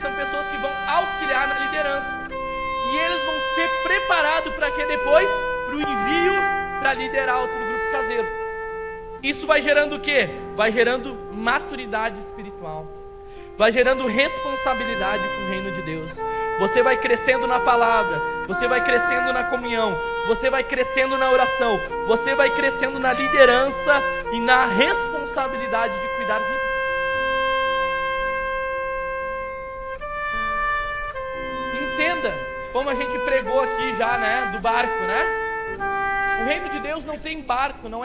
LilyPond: \new Staff \with { instrumentName = "oboe" } { \time 4/4 \tempo 4 = 52 g'2 c''2 | b'4 g'4 a'2 | g'1 | c''2 a'4 ais'4 |
f'4 ais'4 c''4 ais'4 | d''8 c''8 ais'4 c''2~ | c''2 d''4 c''4~ | c''8 b'8 a'8 g'8 a'4 g'4 | }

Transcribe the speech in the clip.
são pessoas que vão auxiliar na liderança. E eles vão ser preparados para que depois? Para o envio para liderar outro grupo caseiro. Isso vai gerando o quê? Vai gerando maturidade espiritual vai gerando responsabilidade com o reino de Deus. Você vai crescendo na palavra, você vai crescendo na comunhão, você vai crescendo na oração, você vai crescendo na liderança e na responsabilidade de cuidar vidas. Entenda, como a gente pregou aqui já, né, do barco, né? O reino de Deus não tem barco, não